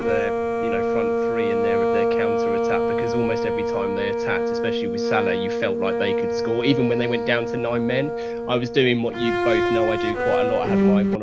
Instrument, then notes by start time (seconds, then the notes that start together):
double bass
0.00 A#3
9.13 F4
10.14 B3
10.66 G3